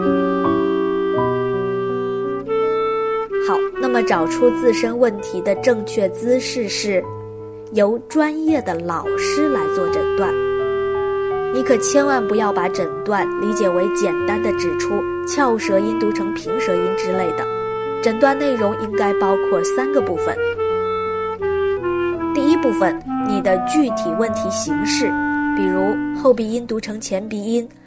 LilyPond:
\new Staff \with { instrumentName = "clarinet" } { \time 4/4 \tempo 4 = 73 g'2. a'4 | g'8 fis'8 e'4 a'2~ | a'2. g'4~ | g'1 |
f'2. e'4 | a'2. g'4~ | g'8 a'16 ais'16 a'4 g'8 f'8 e'4 | c'8 b8 a4 d'2 | }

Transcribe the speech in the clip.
好，那么找出自身问题的正确姿势是，由专业的老师来做诊断。你可千万不要把诊断理解为简单的指出翘舌音读成平舌音之类的。诊断内容应该包括三个部分。第一部分，你的具体问题形式，比如后鼻音读成前鼻音，